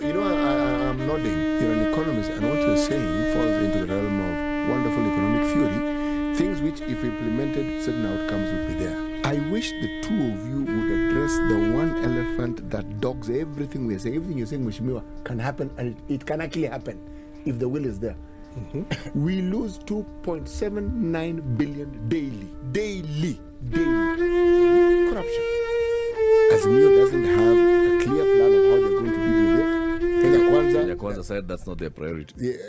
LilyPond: \new Staff \with { instrumentName = "viola" } { \time 4/4 \tempo 4 = 62 d'4 dis'4. d'8 dis'4 | d'2. dis'4~ | dis'2. e'4~ | e'4 d'2.~ |
d'1~ | d'1~ | d'8 e'8 f'4 ais'4 a'8 g'8 | f'4 g'4 e'4 f'4 | }